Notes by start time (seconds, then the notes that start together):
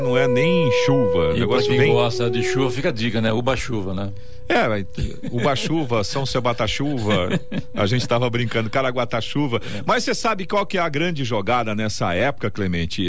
0.00 B4
1.40 G#4
2.09 F#4
2.78 B4